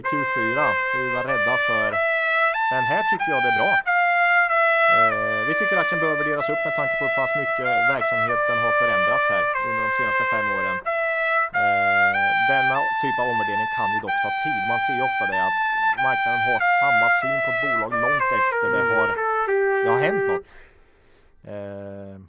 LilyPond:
\new Staff \with { instrumentName = "trumpet" } { \time 4/4 \tempo 4 = 94 c''2 d''4 e''4 | a''4 g''4 f''4 e''4 | d''2 e''2 | f''8 e''8 d''2 c''4~ |
c''4 e''4 f''4 g''4 | a''2 g''2 | a''4 g''4 f''4 e''4 | d''8 c''8 ais'4 a'8 g'4. | }